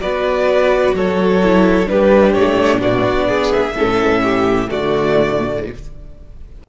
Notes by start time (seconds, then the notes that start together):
0.00 B3 F#4 B4 D5
0.93 F#3 A4 C#5
1.43 E4
1.86 G3 D4 G4 B4
2.33 A3 C#5
2.78 B3 F#4 D5
3.28 G#4
3.52 E5
3.73 A2 C#4 A4
4.23 G4
4.68 D3 A3 F#4 D5